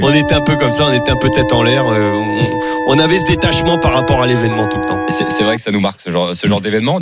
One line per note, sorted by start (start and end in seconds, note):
0.00 1.14 D4
0.00 3.32 F#4
0.00 1.13 D5
0.00 3.33 A5
1.13 3.36 D#4
1.13 2.24 C5
2.25 5.57 B4
3.32 4.43 E4
3.32 4.46 E4
3.32 5.57 G#5
4.46 5.57 D#4
4.46 5.57 F#4